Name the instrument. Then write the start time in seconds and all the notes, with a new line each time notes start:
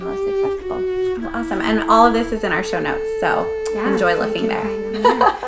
viola
0.00 G4
0.60 F#4
1.20 E4
2.35 A4